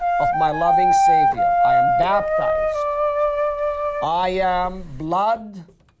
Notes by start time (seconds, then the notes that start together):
0.00 F5
0.32 G5
0.51 G#5
0.66 G5
1.36 F5
2.08 D#5
2.73 D5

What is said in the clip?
of my loving Savior. I am baptized. I am blood